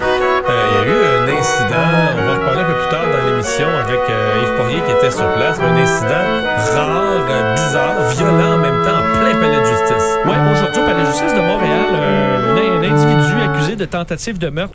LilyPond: <<
  \new Staff \with { instrumentName = "oboe" } { \time 4/4 \tempo 4 = 140 b'8 cis''8 dis''4 e''4 fis''4 | gis''4 fis''8 e''8 dis''4 e''4 | fis''8 e''8 dis''2 e''4 | fis''4 g''4 fis''2 |
e''4 fis''2 e''4~ | e''1 | fis''2 g''4 fis''4 | e''2 fis''2 | }
  \new Staff \with { instrumentName = "clarinet" } { \time 4/4 fis'4 b'2.~ | b'4 ais'4 b'2 | cis''4 b'2. | a'4 g'4 c''4 b'8 a'8 |
g'4 c''4 b'8 a'8 gis'4~ | gis'4 cis''2. | d''4 a'4 b'4 fis'4 | b'4 a'2. | }
  \new Staff \with { instrumentName = "trombone" } { \time 4/4 dis'8 e'8 fis'4 gis'4 fis'4 | e'8 dis'8 cis'4 fis'4 gis'4 | fis'2. b4 | dis'4 e'2 dis'4 |
e'2 dis'4 e'4~ | e'2 a'2~ | a'4 d'2.~ | d'4 cis'4 d'4 cis'4 | }
  \new Staff \with { instrumentName = "double bass" } { \time 4/4 b4. ais8 gis4 dis4 | e4 fis4 b4 ais8 gis8 | ais4 b4 a4 gis4 | fis4 e4 b8 a8 b8 c'8~ |
c'8 b8 a4 b4 e4~ | e4 a2. | d4 d'8 cis'8 b4 a4 | g4 a4 d2 | }
>>